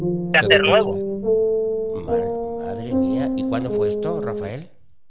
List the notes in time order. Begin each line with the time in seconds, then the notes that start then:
0.00 F3
0.44 G3
1.22 A3
2.08 A#3
2.90 C4
3.67 G#3